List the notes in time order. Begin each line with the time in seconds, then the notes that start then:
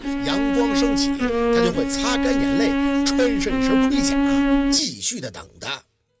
0.03 C#4
1.19 B3
1.28 A#3
1.74 C#4
3.48 C4
3.92 C#4